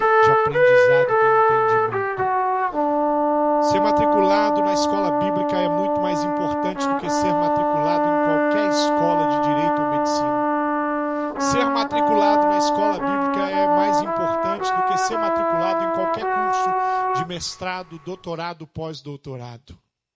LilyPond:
\new Staff \with { instrumentName = "trombone" } { \time 4/4 \tempo 4 = 111 a'4 b'4 a'4. g'8 | fis'4 d'2.~ | d'1~ | d'8 cis'8 d'2.~ |
d'1~ | d'4 cis'4 d'2 | cis'4 d'4 e'4 fis'4 | e'2 fis'2 | }